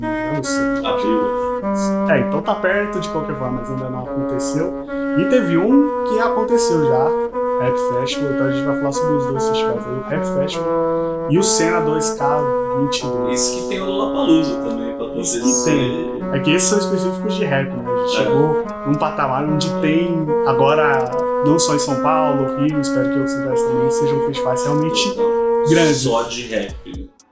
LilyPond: \new Staff \with { instrumentName = "bassoon" } { \time 4/4 \tempo 4 = 74 dis'8 cis'8 b4 g4 gis4~ | gis4 cis4 cis'4 b4 | ais4 b4 cis'4 b8 a8 | gis8 fis8 e4 a4 b4 |
b,4 cis2 b,4 | fis2 b8 ais8 gis4 | fis4 ais4 b4 c'4 | cis'4 ais4 b4 ais4 | }